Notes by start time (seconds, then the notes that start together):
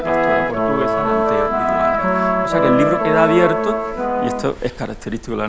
0.00 E3 B3 G#4 E5
0.50 A2 A3 E4 C#5
1.02 A3
1.24 D5
1.48 G#3 B3 E5
1.98 F#3 A3 C#5
2.47 E3 G#3 D5
2.97 A3 C#5
3.94 G#3 B3 B4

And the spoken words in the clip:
pastora portuguesa Danteo y Duarda. O sea que el libro queda abierto, y esto es característico de la